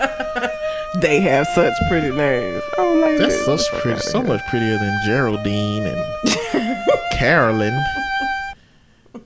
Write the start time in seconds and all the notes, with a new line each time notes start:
0.00 D#5
1.05 F5
2.09 D5
4.25 G5
5.32 D#5
6.42 F5
7.48 G5